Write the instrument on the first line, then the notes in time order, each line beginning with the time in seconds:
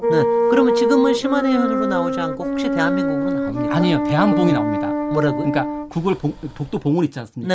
bassoon
0.00 A#3
1.21 C4
2.37 C#4
3.53 D4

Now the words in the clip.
네. 그러면 지금은 시마네현으로 나오지 않고 혹시 대한민국으로 나옵니까? 아니요, 대한봉이 나옵니다. 뭐라고요? 그러니까 구글 봉, 독도 봉을 있지 않습니까?